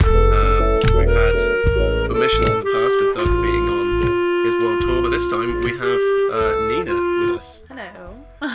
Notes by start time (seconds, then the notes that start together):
0.02 A4
1.05 A#4
2.11 A4
2.63 G4
3.16 F4
5.80 G4
6.32 A4
6.86 F4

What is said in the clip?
Um, we've had omissions in the past with Doug being on his world tour, but this time we have uh, Nina with us, Hello.